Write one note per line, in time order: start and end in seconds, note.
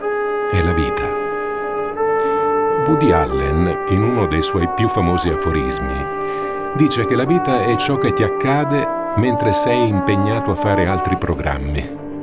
0.00 1.95 G#4
1.95 3.27 A4
3.28 4.59 G4
4.59 5.25 F#4
5.27 7.24 G4
7.25 7.91 F#4
7.92 8.58 G4
8.59 9.23 E4
9.23 9.89 D4
9.89 10.54 C#4
10.54 10.87 D4
10.88 11.21 F#4